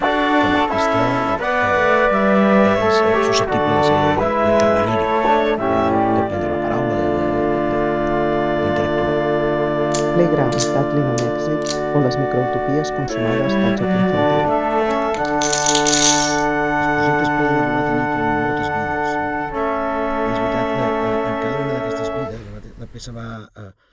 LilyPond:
<<
  \new Staff \with { instrumentName = "clarinet" } { \time 4/4 \tempo 4 = 86 d''4 e''4 fis''4 e''4~ | e''4 d''4 e''4 cis''4 | e''8 d''2.~ d''8~ | d''1~ |
d''2~ d''8. cis''4 d''16~ | d''8. e''4 fis''2~ fis''16~ | fis''1 | e''1 | }
  \new Staff \with { instrumentName = "flute" } { \time 4/4 a'2 d''2 | cis''4 a'4 b'4 a'4 | g'4 f'2.~ | f'1~ |
f'8. fis'2 e'4 fis'16~ | fis'8. a'2.~ a'16~ | a'1~ | a'1 | }
  \new Staff \with { instrumentName = "trombone" } { \time 4/4 fis'4 e'4 b'2 | a'8 g'8 fis'4 e'4. d'8 | cis'4 a2.~ | a1~ |
a1~ | a16 d'4 cis'8 d'2~ d'16~ | d'1 | cis'1 | }
  \new Staff \with { instrumentName = "cello" } { \time 4/4 d'4 cis'4 b8 a8 g4 | a4 d4 gis4 a4 | a,4 d2.~ | d1~ |
d2~ d8. a8 g8 fis16~ | fis16 d8 a4 d2~ d16~ | d1 | a1 | }
>>